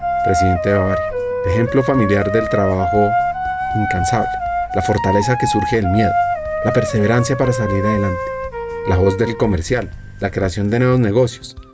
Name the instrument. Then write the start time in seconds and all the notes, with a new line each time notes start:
flute
0.00 F5
0.55 D#5
1.11 B4
1.65 C#5
2.18 D#5
2.77 F5
3.32 F#5
4.39 F5
4.67 F#5
4.95 A#5
5.21 G#5
5.82 F5
6.35 D#5
6.88 C#5
7.42 C5
8.51 A#4